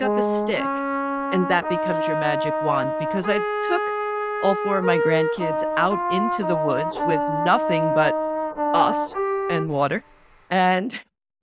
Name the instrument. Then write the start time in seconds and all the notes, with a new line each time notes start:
trombone
0.00 G#3
0.54 C#4
1.61 D#4
3.24 G#4
4.82 A#4
5.39 D#4
5.90 F4
6.41 D#4
6.98 D4
7.51 D#4
8.55 D4
9.14 G4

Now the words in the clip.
up a stick and that becomes your magic wand. Because I took all four of my grandkids out into the woods with nothing but us and water. And